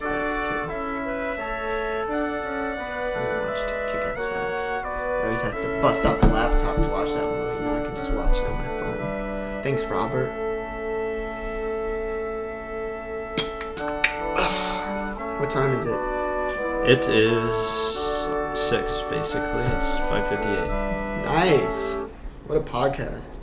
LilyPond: <<
  \new Staff \with { instrumentName = "trumpet" } { \time 4/4 \tempo 4 = 87 d''4 e''2 fis''4~ | fis''4 e''4 fis''4 d''4 | e''4 fis''2.~ | fis''4 e''2.~ |
e''1 | fis''2 e''4 d''4~ | d''4 cis''4 d''2 | fis''2 e''2 | }
  \new Staff \with { instrumentName = "clarinet" } { \time 4/4 a'4. b'8 cis''4 d''4~ | d''2 cis''4 b'4 | a'1 | b'2 a'2~ |
a'1~ | a'2~ a'8 g'8 fis'4 | e'4 a'2.~ | a'4 b'2 a'8 g'8 | }
  \new Staff \with { instrumentName = "trombone" } { \time 4/4 fis'4 e'4 a'2 | b'2 fis'2 | e'4 d'2.~ | d'2 cis'2~ |
cis'1 | d'2 cis'4 d'4 | b4 e'4 fis'2 | d'2. cis'4 | }
  \new Staff \with { instrumentName = "bassoon" } { \time 4/4 d'4 cis'4 a4 d'8 cis'8 | b8 a8 gis4 ais4 b4 | cis'4 d'4 d4 d'8 cis'8 | b8 a8 g4 a2~ |
a1 | d8 e8 fis8 g8 a4 b4 | gis4 a4 d2 | d'8 cis'8 b8 a8 g4 a4 | }
>>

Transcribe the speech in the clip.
Facts 2. Yeah, it's a good movie. I'm gonna watch Kick Ass Facts. I always have to bust out the laptop to watch that movie. Now I can just watch it on my phone. Thanks, Robert. What time is it? It is 6, basically. It's 5.58. Nice. What a podcast.